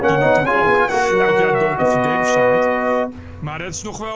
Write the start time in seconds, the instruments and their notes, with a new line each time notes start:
0.00 tuba A#3, trombone C#4, horn C#5, trumpet F#5
0.20 tuba B3, trombone D#4
0.43 tuba C#4, trombone F4, horn G#4, trumpet G#5
0.65 tuba B3
0.87 tuba A#3, trombone F#4, horn A#4, trumpet F#5
1.10 tuba F#3
1.54 trumpet E5
1.78 tuba B3, horn B4, trumpet D#5